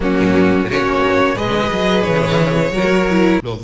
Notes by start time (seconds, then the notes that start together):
0.00 F#3 A#3 C#4 F#4
0.68 A#3 C#4 F#4 C#5
1.34 G#3 G#4 B4 D#5
1.72 F#3
2.03 E3 C#5
2.70 F#3 F#4 A#4
3.10 E4